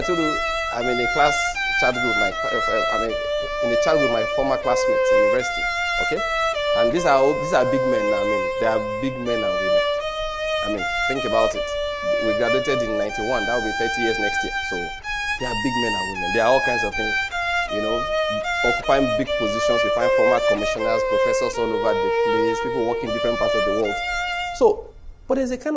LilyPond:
\new Staff \with { instrumentName = "violin" } { \time 4/4 \tempo 4 = 78 e''4 f''4 g''8 f''8 e''4 | d''2 c''4 f''4 | e''8 d''8 c''2. | d''4 dis''4 f''8 dis''8 d''4~ |
d''4 g''2~ g''8 gis''8 | ais''4 gis''4 g''8 f''8 dis''4 | f''8 dis''8 d''4 c''8 d''16 dis''16 c''4 | ais'2 d''4 f''4 | }